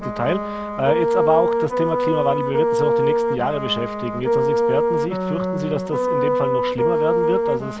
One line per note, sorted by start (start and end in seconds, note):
0.00 0.84 G#3
0.84 1.68 A#3
1.69 2.52 B3
2.52 3.37 A#3
3.38 4.22 G#3
4.24 5.08 A#3
5.09 5.90 F#3
5.90 6.74 B3
6.76 7.59 A#3
7.59 7.80 G#3